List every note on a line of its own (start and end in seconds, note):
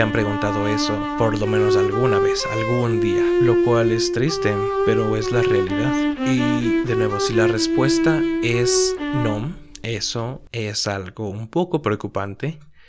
0.00 1.42 D4
1.43 1.90 F#4
1.91 2.38 G4
2.39 2.85 C5
2.85 4.26 F4
4.26 5.20 G4
5.20 5.67 F#4
5.68 6.16 D4
6.16 6.37 C4
6.37 6.60 D4
6.63 6.87 E4
6.87 7.10 F#4
7.10 7.32 G4
7.32 7.55 F4
7.55 8.49 E4
8.49 8.97 F#4
8.98 9.45 D4